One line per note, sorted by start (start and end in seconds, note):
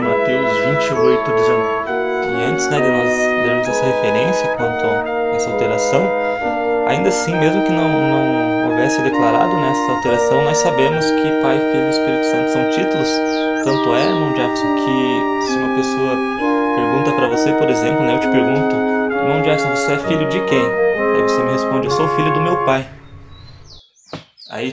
0.00 0.92 G#3
0.00 2.27 E4
0.00 0.93 B4
0.00 0.92 E5
0.94 1.86 A3
0.94 1.85 A4
0.94 1.85 C#5
1.85 2.77 A#3
1.85 3.67 F#4
1.85 2.76 F#5
2.30 2.76 C#4
2.76 3.67 B3
2.76 6.39 D#4
2.76 3.64 D#5
3.64 4.58 G#3
3.64 4.58 B4
3.64 4.55 G#5
4.57 5.48 A#3
4.57 5.49 A#4
4.57 5.03 F#5
5.05 7.32 F5
5.48 6.39 G#3
5.48 6.40 B4
6.39 7.28 A#3
6.39 7.28 D4
6.39 10.04 A#4
7.28 9.10 D#4
7.28 9.09 D#4
7.28 8.68 G5
8.69 9.12 G#5
9.09 10.00 D4
9.09 10.02 F4
9.09 10.91 A#5
10.03 10.96 A#3
10.03 13.66 A#4
10.03 10.95 D5
10.91 14.59 D#4
10.91 16.38 D#5
10.91 13.64 G5
13.65 16.38 G4
13.65 15.47 A#5
14.59 15.47 D4
15.47 16.37 C4
15.47 17.29 G#5
16.37 17.28 D4
16.37 17.30 F4
16.37 18.20 A#4
17.30 19.11 D#4
17.30 18.21 D#4
17.30 19.09 F#5
18.20 19.12 C4
18.20 20.02 G#4
19.09 20.47 C#4
19.09 20.02 C#4
19.09 20.00 F5
20.03 20.94 F#3
20.03 20.93 A#4
20.03 21.84 D#5
20.48 20.71 C4
20.74 20.95 A#3
20.93 21.83 G#3
20.93 21.86 C4
20.93 22.75 G#4
21.83 22.74 C#3
21.83 22.80 F4
21.83 22.77 C#5